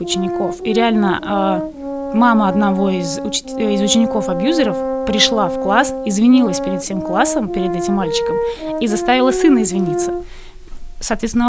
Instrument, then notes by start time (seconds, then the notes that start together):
horn
0.00 F4
0.58 F#4
0.89 F4
1.19 D#4
1.72 C#4
3.42 C4
6.27 C#4
6.87 D#4
7.44 F4
7.99 A#4
8.57 D#4
8.87 F4
9.14 F#4
9.69 F4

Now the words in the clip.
учеников. И реально а, мама одного из, уч- из учеников-абьюзеров пришла в класс, извинилась перед всем классом, перед этим мальчиком, и заставила сына извиниться. Соответственно,